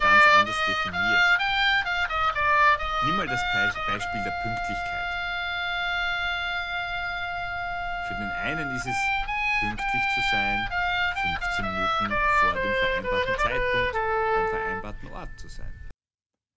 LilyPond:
\new Staff \with { instrumentName = "oboe" } { \time 4/4 \tempo 4 = 129 d''4 dis''4 f''4 g''4 | f''8 dis''8 d''4 dis''4 f''4 | dis''8 f''2.~ f''8~ | f''1~ |
f''2. g''4 | gis''4 g''2 f''4 | g''8 f''8 e''4 d''4 c''4 | b'8 c''16 d''16 b'4 a'2 | }